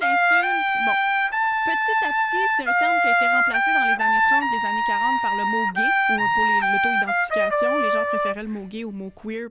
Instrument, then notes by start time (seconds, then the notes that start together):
trumpet
0.00 F5
0.42 G5
1.31 A5
2.65 F5
3.53 G5
3.98 A5
4.41 A#5
5.75 G5
6.18 A#5
6.61 G5
7.06 F5
7.30 D#5
7.50 D5